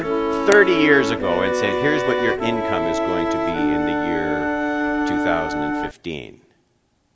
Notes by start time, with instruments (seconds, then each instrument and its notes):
0.00 tuba A3, cello C#4, saxophone E4, clarinet A4
1.17 tuba B3, cello F#4, saxophone B4, clarinet D5
2.37 tuba C#4, cello E4, saxophone A4, clarinet E5
3.53 tuba D4, cello D4, clarinet F#5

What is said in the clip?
30 years ago and said, here's what your income is going to be in the year 2015,